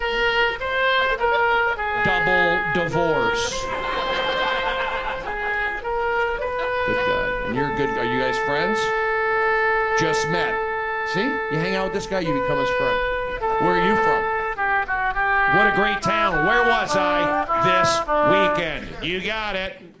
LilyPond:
\new Staff \with { instrumentName = "oboe" } { \time 4/4 \tempo 4 = 103 ais'4 c''4 ais'4 gis'4~ | gis'4 ais'4 c''2~ | c''4 gis'4 ais'4 b'4~ | b'4 a'2.~ |
a'1~ | a'4 b'2 a'4~ | a'4 g'8 fis'8 g'4. e'8 | fis'4 d'4 e'4 d'4 | }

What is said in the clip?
Double divorce. Good guy. And you're a good guy. Are you guys friends? Just met. See? You hang out with this guy, you become his friend. Where are you from? What a great town. Where was I this weekend? You got it.